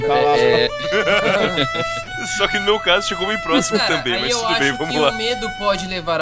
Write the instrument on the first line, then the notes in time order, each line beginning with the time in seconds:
violin
0.00 A4
0.68 D5
1.36 E5
2.06 F#5
2.71 E5
4.11 F#5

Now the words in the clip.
Tá lá. É, Só que no meu caso chegou bem próximo Cara, também, mas eu tudo acho bem, vamos que lá. o medo pode levar